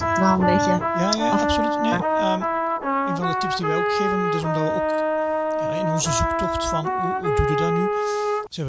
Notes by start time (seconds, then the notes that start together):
0.00 E4
0.41 D4
0.80 E4
1.18 D4
2.01 D#4
2.41 E4
2.82 C#4
3.21 F#4
3.62 G#4
4.43 D#4
6.04 E4
6.84 F#4
7.23 G#4